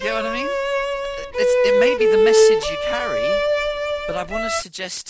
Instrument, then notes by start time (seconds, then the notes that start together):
violin
0.00 C#5
1.33 B4
1.98 A4
2.61 D5
4.30 E5